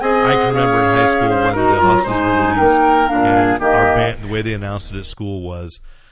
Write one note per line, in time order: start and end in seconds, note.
0.00 0.51 C4
0.00 1.54 G#4
0.00 0.53 D#5
0.00 0.25 G#5
0.25 0.51 F#5
0.51 1.54 C#4
0.51 1.29 C#5
0.51 1.55 F5
1.29 1.52 C5
1.52 1.80 D#4
1.52 1.77 F#4
1.52 2.03 A#4
1.52 2.07 A#5
1.77 2.05 F#3
1.77 2.02 F4
2.03 2.56 G#3
2.03 3.07 D#4
2.03 2.54 C5
2.03 2.57 G#5
2.55 3.11 A#3
2.55 3.32 A#4
2.55 3.08 G5
3.07 3.59 A#2
3.07 3.58 D4
3.07 3.59 F5
3.35 3.59 G#4
3.59 4.10 D#3
3.59 4.10 A#3
3.59 4.10 G4
3.59 4.13 D#5